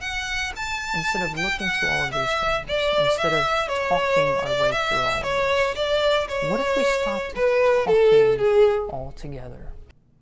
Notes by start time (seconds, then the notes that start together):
0.00 F#5
0.55 A5
1.36 G5
1.58 F#5
2.11 E5
2.68 D5
3.18 E5
3.68 C#5
4.45 D5
4.71 E5
5.22 C#5
5.75 D5
6.28 C#5
7.35 B4
7.87 A4
8.38 G#4